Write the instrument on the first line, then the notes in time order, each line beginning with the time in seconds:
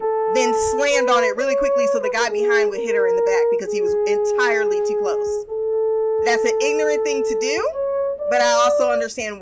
horn
0.00 A4
0.90 B4
1.37 C#5
2.01 B4
2.16 A#4
2.27 G#4
2.74 A#4
3.63 G#4
5.47 A4
7.71 C#5
8.18 D5